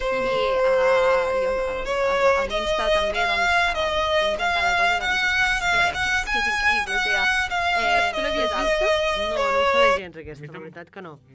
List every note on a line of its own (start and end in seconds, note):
0.00 1.85 C5
1.85 2.47 C#5
2.50 3.12 D#5
3.14 3.74 F5
3.74 4.36 D#5
4.39 5.00 F5
5.00 5.61 F#5
5.61 5.92 F5
5.93 6.25 F#5
6.26 6.86 G#5
6.86 7.49 F#5
7.50 8.12 F5
8.12 9.36 D#5
9.36 9.99 C#5